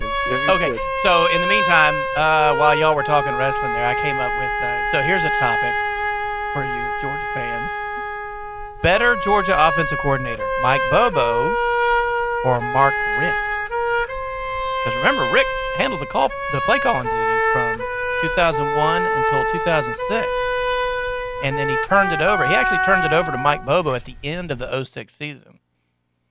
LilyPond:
\new Staff \with { instrumentName = "oboe" } { \time 4/4 \tempo 4 = 81 cis''4 c''2 ais'4 | gis'1~ | gis'1 | cis''2 c''4 ais'4~ |
ais'4 gis'4. ais'8 c''4~ | c''2 cis''4 a'4 | b'4 a'2 b'4~ | b'4 a'8 g'8 fis'2 | }